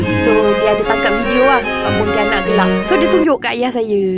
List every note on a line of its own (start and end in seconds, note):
0.00 0.81 G#3
0.00 0.41 D#4
0.00 0.81 C5
0.00 0.42 G#5
0.41 1.22 G#4
0.41 0.82 D#5
0.83 1.22 C#4
0.83 1.64 C#5
0.83 1.24 F5
1.22 1.42 C4
1.22 1.63 A#4
1.22 1.63 G5
1.44 1.62 A#3
1.62 2.03 C4
1.62 2.43 G#4
1.62 2.04 D#5
1.62 1.83 G#5
1.85 2.05 F#5
2.04 2.44 C#4
2.04 2.85 C#5
2.04 2.46 F5
2.44 2.82 F#3
2.44 2.84 A#4
2.44 3.24 D#5
2.82 3.22 G#3
2.82 3.05 G#4
2.82 3.24 C5
3.06 3.24 F#4